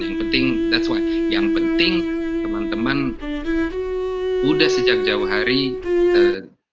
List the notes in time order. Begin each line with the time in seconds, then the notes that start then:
0.00 E4
3.20 D4
3.44 E4
3.71 F#4
5.83 F4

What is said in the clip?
Yang penting that's why. Yang penting teman-teman udah sejak jauh hari uh,